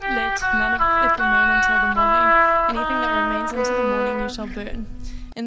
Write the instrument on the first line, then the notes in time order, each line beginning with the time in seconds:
oboe
0.00 G4
0.40 F#4
0.78 E4
1.18 F#4
1.95 E4
2.75 D#4
3.55 B3